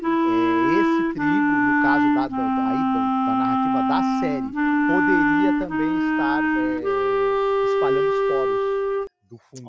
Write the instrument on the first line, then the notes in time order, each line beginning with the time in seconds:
clarinet
0.00 E4
1.14 D4
2.28 C4
4.53 D4
5.67 D#4
6.81 G4